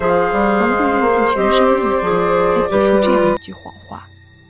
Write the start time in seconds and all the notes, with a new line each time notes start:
0.00 F3 G#4 C5 F5
0.32 G3
0.69 G#3
1.01 A#3
1.34 C4 G4 D#5
1.65 D5
2.01 F3 G#4
2.69 G3 G4 B4
3.02 F4